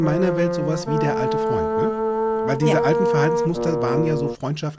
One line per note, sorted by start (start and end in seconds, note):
0.00 0.85 F3
0.85 2.59 A3
2.59 3.47 A#3
3.52 4.35 A#2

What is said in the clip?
meiner Welt sowas wie der alte Freund, ne? Weil diese Ja. alten Verhaltensmuster waren ja so Freundschaft,